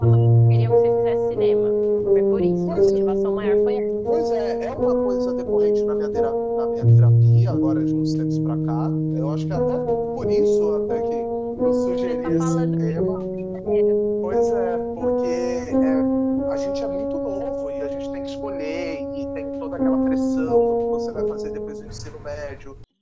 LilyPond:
\new Staff \with { instrumentName = "tuba" } { \time 4/4 \tempo 4 = 88 ais,4 ais4 gis4 g8 f8 | g4 gis4 ais4 b4 | gis4 ais4 ais,4 dis4~ | dis2 b8 ais8 gis4 |
ais4 b4 e4 fis4 | gis4 ais4 b4 c'4 | cis'1~ | cis'4 c'4 ais4 gis4 | }